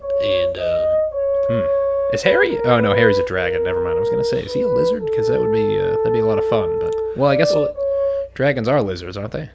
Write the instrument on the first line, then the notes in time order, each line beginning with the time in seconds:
horn
0.00 C#5
0.57 D#5
1.11 C#5
2.22 B4
2.48 A#4
2.75 B4
3.34 A#4
4.45 B4
4.99 A4
7.22 D5
7.74 C#5